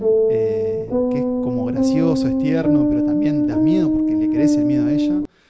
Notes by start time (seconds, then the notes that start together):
0.00 A3
0.90 B3
1.74 C4
2.63 D4
3.52 D#4
4.35 D4